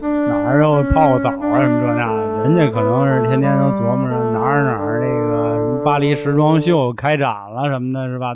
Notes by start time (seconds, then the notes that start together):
0.00 D4
0.70 C#4
1.39 D4
2.04 A3
2.72 B3
3.08 A3
3.41 G3
4.08 A3
4.76 D3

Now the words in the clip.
哪儿又泡个澡啊什么这那的，人家可能是天天都琢磨着哪儿哪儿那个什么巴黎时装秀开展了什么的，是吧？